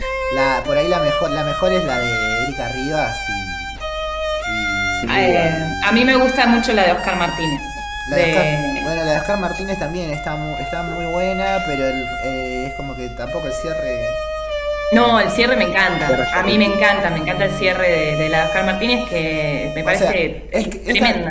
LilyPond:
\new Staff \with { instrumentName = "violin" } { \time 4/4 \tempo 4 = 95 c''4 d''4 dis''4 f''4 | g''2 dis''4 f''4 | g''2. ais''4 | gis''1 |
f''1~ | f''4 dis''2 d''4 | dis''4 f''4 d''4 dis''4~ | dis''1 | }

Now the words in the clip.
la- por ahí la mejor, la mejor es la de Erika Rivas y, y- Sí. Eh, a mí me gusta mucho la de Oscar Martínez. la de de- Oscar, bueno, la de Oscar Martínez también está muy, está muy buena, pero el- eh, es como que tampoco el cierre. No, el cierre me encanta. Cierre A mí me encanta, me encanta el cierre de, de la de Oscar Martínez, que me o parece sea, es, que- es tremenda.